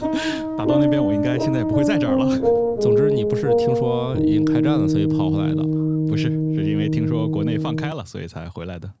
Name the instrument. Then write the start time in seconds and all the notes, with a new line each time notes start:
tuba
0.01 D#4
0.67 D4
1.39 D#4
1.72 D4
2.05 C4
2.42 A#3
2.76 G#3
3.44 A#3
4.14 D#3